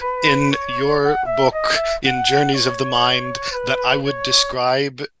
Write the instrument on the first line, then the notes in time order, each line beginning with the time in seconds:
flute
0.00 B4
0.50 C#5
1.02 F#5
1.25 E5
1.51 D#5
1.74 E5
2.03 F#5
2.53 C#5
3.51 B4
4.04 C#5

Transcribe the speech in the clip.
in your book, in Journeys of the Mind, that I would describe